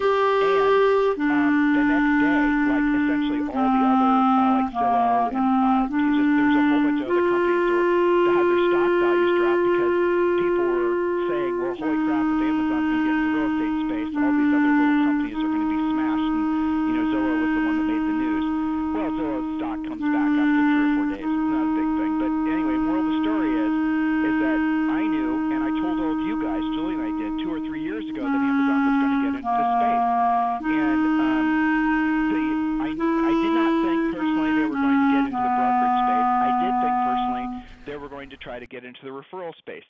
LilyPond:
\new Staff \with { instrumentName = "clarinet" } { \time 4/4 \tempo 4 = 51 g'4 d'2 c'4 | ais8 c'8 d'4 f'2~ | f'2 dis'2 | d'4 dis'2.~ |
dis'4 d'4 dis'2~ | dis'1 | cis'4 ais4 dis'2 | e'4 dis'8 cis'8 b2 | }